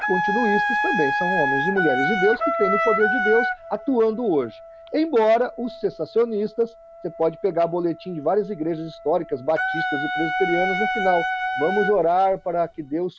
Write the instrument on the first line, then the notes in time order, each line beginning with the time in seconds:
trumpet
0.00 G#5
1.75 F#5
2.39 E5
2.99 F#5
3.56 E5
9.55 F#5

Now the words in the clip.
continuistas também são homens e mulheres de Deus que creem no poder de Deus atuando hoje. Embora os sensacionistas você pode pegar boletim de várias igrejas históricas, batistas e presbiterianas no final. Vamos orar para que Deus